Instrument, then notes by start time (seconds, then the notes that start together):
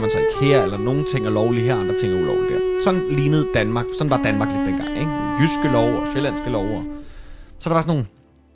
viola
0.00 A4
0.33 G4
0.74 F#4
4.08 C#4
4.81 D4